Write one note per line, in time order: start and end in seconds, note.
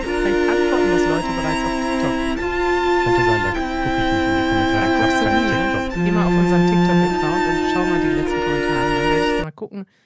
0.00 1.20 D4
0.00 1.20 F4
0.00 1.20 A#4
0.00 2.35 A#5
1.20 2.38 C4
1.20 2.38 E4
1.20 8.26 C5
2.36 3.56 F4
2.36 3.54 F4
2.36 3.54 A5
3.54 5.93 C4
3.54 5.89 E4
3.54 5.89 G5
5.90 7.09 F3
5.90 9.44 F4
5.90 8.25 A5
7.09 8.26 D#4
8.26 9.44 D4
8.26 9.43 A#4
8.26 9.44 A#5